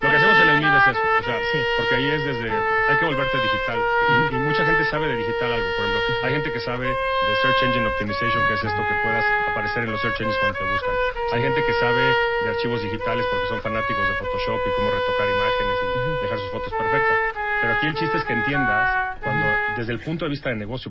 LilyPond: \new Staff \with { instrumentName = "oboe" } { \time 4/4 \tempo 4 = 97 a'4 g'8 a'8 ais'2 | a'4 c''4 ais'4 a'4 | ais'2. c''4~ | c''4 cis''4 gis'2 |
cis''8 c''8 cis''8 b'8 ais'2~ | ais'4 b'4 cis''4 b'4~ | b'2. a'4 | gis'4 a'8 gis'8 fis'4 gis'4 | }